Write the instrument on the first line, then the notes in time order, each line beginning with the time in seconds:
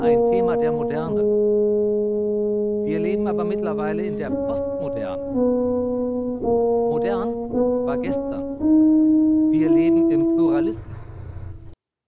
tuba
0.00 A#3
1.06 G#3
4.28 C#4
5.33 B3
6.43 A#3
7.53 B3
8.05 C#4
8.60 D#4
9.63 E4